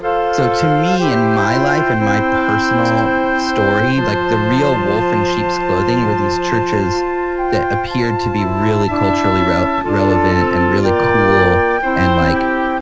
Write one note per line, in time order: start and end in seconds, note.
0.00 0.99 F4
0.00 0.98 A4
0.00 8.86 C5
0.00 0.98 F5
0.98 1.97 E4
0.98 1.47 G4
0.98 3.93 G5
1.50 1.97 F4
1.97 3.94 C4
1.97 3.94 E4
3.95 6.90 F3
3.95 8.86 F4
3.95 7.37 A5
6.90 8.37 F4
7.37 7.86 G5
7.88 10.83 A5
8.37 8.86 E4
8.86 9.34 D4
8.86 9.82 E4
8.86 9.84 E5
9.34 9.84 C#4
9.82 10.35 D4
9.82 11.79 F4
9.82 10.81 A4
10.35 10.83 C4
10.81 11.81 A#3
10.81 11.80 D5
10.81 12.80 G5
11.82 12.81 C4
11.82 12.80 E4
11.82 12.31 C5
12.32 12.81 G4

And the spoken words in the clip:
so to me in my life and my personal story, like the real wolf in sheep's clothing were these churches that appeared to be really culturally rel- relevant and really cool and like